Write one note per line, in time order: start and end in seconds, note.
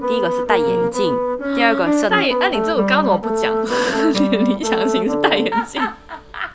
0.00 0.46 B3
0.47 0.92 A#3
0.92 1.38 B3
1.38 1.83 C#4
1.83 2.06 D4
2.09 2.28 C#4
2.28 2.51 B3
2.51 2.74 A3
2.75 3.21 G3
3.21 3.67 A3
3.67 3.90 B3
3.91 4.12 A3
4.12 4.59 G3
4.62 5.05 A3
5.05 5.51 D3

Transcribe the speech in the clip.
第一个是戴眼镜，第二个是那你那你这个刚刚怎么不讲？你的理想型是戴眼镜。